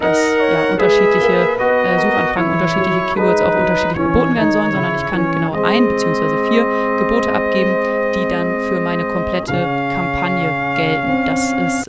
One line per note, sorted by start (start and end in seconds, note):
0.00 0.77 D#4
0.00 0.78 A#4
0.00 0.39 D#5
0.00 0.78 F#5
0.39 0.78 C#5
0.77 1.16 G#3
0.77 1.57 G#4
0.77 1.96 B4
0.77 1.57 E5
1.20 1.60 A#3
1.58 2.35 B3
1.58 2.37 F#4
1.58 2.36 D#5
1.96 2.36 A#4
2.35 2.74 E3
2.35 3.16 E4
2.35 11.83 G#4
2.35 3.15 C#5
2.77 3.16 F#3
3.15 3.55 G#3
3.15 3.96 D#4
3.15 3.93 B4
3.55 3.94 F#3
3.93 4.35 E3
3.93 4.35 C#4
3.93 5.51 C#5
4.35 4.73 D#3
4.35 4.72 D#4
4.72 5.12 C#3
4.72 5.12 E4
5.12 5.51 E3
5.12 5.52 C#4
5.51 9.46 G#3
5.51 9.46 C4
5.51 9.47 D#5
9.47 11.06 C#3
9.47 11.84 C#4
9.47 11.84 F5
11.06 11.84 C4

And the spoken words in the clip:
dass ja unterschiedliche äh, Suchanfragen, unterschiedliche Keywords auch unterschiedlich geboten werden sollen, sondern ich kann genau ein bzw. vier Gebote abgeben, die dann für meine komplette Kampagne gelten. Das ist